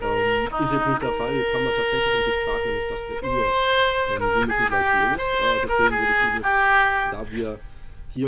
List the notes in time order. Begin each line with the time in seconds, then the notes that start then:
0.00 A#4
0.51 D#4
1.01 A#4
3.22 C5
4.20 A#4
4.48 G#4
4.70 G4
5.17 C5
5.68 A#4
5.90 G#4
6.43 G4